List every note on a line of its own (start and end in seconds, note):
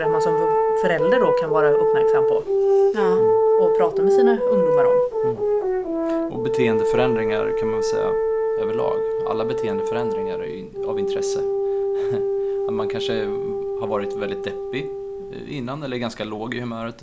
0.01 0.97 A4
0.97 1.46 B4
1.47 2.44 A4
2.45 2.94 G4
2.94 3.91 A4
3.91 4.37 G4
4.37 5.10 B4
5.11 5.36 A4
5.37 5.61 G#4
5.61 5.84 F#4
5.84 6.33 E4
6.34 10.73 A4
10.73 15.61 G4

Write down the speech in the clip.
att man som förälder då kan vara uppmärksam på Ja. och prata med sina ungdomar om. Och beteendeförändringar kan man väl säga överlag. Alla beteendeförändringar är av intresse. Att man kanske har varit väldigt deppig innan eller ganska låg i humöret